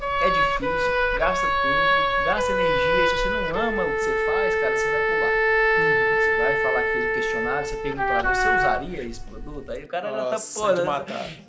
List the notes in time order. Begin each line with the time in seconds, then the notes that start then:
0.00 C#5
0.61 B4
1.20 C#5
2.36 B4
3.54 A4
7.97 G4
8.23 F#4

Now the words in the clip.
é difícil, gasta tempo, gasta energia, e se você não ama o que você faz, cara, você vai pular. Uhum. Você vai falar que fez um questionário, você pergunta lá, você usaria esse produto? Aí o cara Nossa, já tá, pô, é de matar.